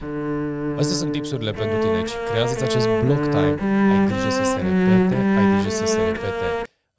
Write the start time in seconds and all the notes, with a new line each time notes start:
0.00 D3
1.56 A3
2.07 A#3
2.55 A3
3.07 D3
3.59 G3
4.10 C4
4.60 F#3
5.14 G3
5.64 A3
6.16 A#3